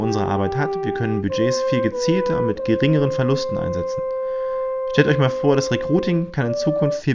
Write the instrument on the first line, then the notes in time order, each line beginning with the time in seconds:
horn
0.00 G4
1.28 C5
1.91 B4
2.56 C5
6.39 D5